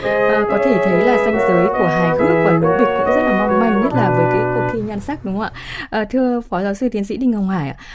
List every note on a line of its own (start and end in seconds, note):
0.00 0.46 G#3
0.00 1.31 G#4
0.00 0.43 C5
0.00 0.45 D#5
0.48 0.90 C#4
0.48 0.91 C#5
0.48 1.73 E5
0.90 1.33 G#3
0.90 1.32 B4
1.32 1.75 A#3
1.32 2.19 F#4
1.32 1.72 C#5
1.72 2.18 B3
1.72 2.58 B4
1.72 2.16 D#5
2.18 2.60 E3
2.18 2.62 G#4
2.18 2.61 E5
2.60 3.03 A#3
2.60 3.81 F#4
2.60 3.25 C#5
2.60 3.05 C#5
3.05 3.48 B3
3.05 3.48 D#5
3.25 3.68 B4
3.48 3.92 F#3
3.48 3.91 C#5
3.71 3.91 A#4
3.81 3.89 E4
3.89 4.78 B2
3.89 4.76 D4
3.89 4.77 F#4
3.89 4.81 B4